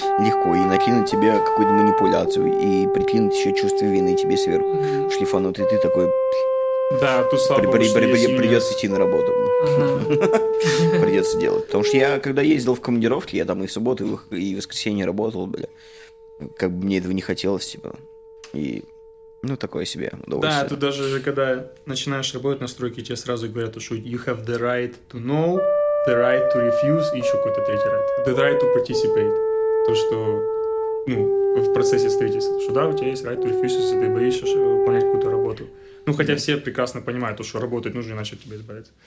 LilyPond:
\new Staff \with { instrumentName = "horn" } { \time 4/4 \tempo 4 = 54 g'4 a'4 g'2~ | g'4 c''2. | b'4 a'4. gis'8 a'4~ | a'1~ |
a'1~ | a'2. d''4~ | d''8 cis''4 b'8 a'2 | g'2 fis'4 g'4 | }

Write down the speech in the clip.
легко. И накинуть тебе какую-то манипуляцию, и прикинуть еще чувство вины тебе сверху шлифанут, и ты такой, Да, тут слава при- богу, при- при- при- придется идти на работу. Ага. Придется делать. Потому что я, когда ездил в командировки, я там и в субботу, и в- воскресенье работал, бля. Как бы мне этого не хотелось, типа. И, ну, такое себе Да, удовольствие. тут даже же, когда начинаешь работать на стройке, тебе сразу говорят, что you have the right to know, the right to refuse и еще какой-то третий right. The right to participate. То, что, ну, в процессе строительства. Что да, у тебя есть right to refuse, если ты боишься выполнять какую-то работу. Ну, хотя все прекрасно понимают, то, что работать нужно, иначе от тебя избавиться.